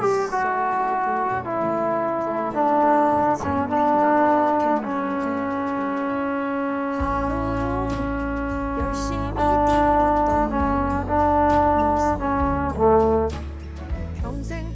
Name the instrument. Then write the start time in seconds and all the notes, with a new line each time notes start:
trombone
0.00 G4
0.31 F#4
1.44 E4
2.53 D4
3.43 C#4
3.69 D4
4.83 C#4
9.36 D4
10.49 C#4
11.07 D4
12.18 C#4
12.75 A3